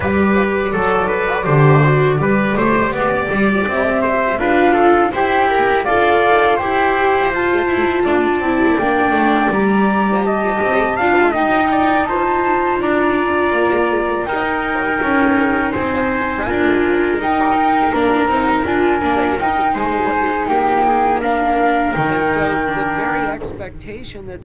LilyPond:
<<
  \new Staff \with { instrumentName = "flute" } { \time 4/4 \tempo 4 = 82 d''1~ | d''4 e''4 f''4 g''4 | f''4 g''4 a''2 | g''4 ais''4 a''4. g''8~ |
g''8 a''4 ais''2 g''8~ | g''4. gis''2 g''8~ | g''8 ais''4 gis''4 g''8 gis''4 | g''4 f''4 g''2 | }
  \new Staff \with { instrumentName = "trumpet" } { \time 4/4 b'4 a'8 b'8 c''4 b'8 c''8 | d''4. c''8 b'8 a'8 g'4 | d''4 c''2 d''4~ | d''2 dis''4 f''8 dis''8 |
d''8 c''4 d''2 ais'8~ | ais'4. c''4 ais'4.~ | ais'2. c''4 | g'8 gis'8 ais'2. | }
  \new Staff \with { instrumentName = "viola" } { \time 4/4 g'4 a'4 g'8 fis'8 g'4~ | g'2 f'4 c''8 ais'8 | a'4 g'4 f'4. e'8 | d'4 g'2 f'8 dis'8~ |
dis'8 f'2. dis'8~ | dis'2~ dis'8 f'4 dis'8~ | dis'8 d'8 dis'8 f'8 d'8 dis'4.~ | dis'4 d'4 dis'4 d'4 | }
  \new Staff \with { instrumentName = "double bass" } { \time 4/4 g4 fis4 d4 g8 a8 | b8 g8 c'4 d'4 e'4 | f'4 e'4 f'8 e'8 d'8 c'8 | ais8 a8 g4. c'8 d'8 dis'8~ |
dis'4. d'4 ais4 dis'8~ | dis'8 cis'4 c'4 d'4 dis'8~ | dis'8 ais8 c'8 d'8 ais8 dis'8 gis4 | ais2 dis2 | }
>>